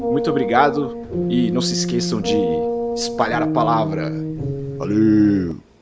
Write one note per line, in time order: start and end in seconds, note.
0.00 1.09 A#3
1.13 2.22 F3
2.23 3.29 A#3
3.29 4.38 D#3
4.39 5.48 C#3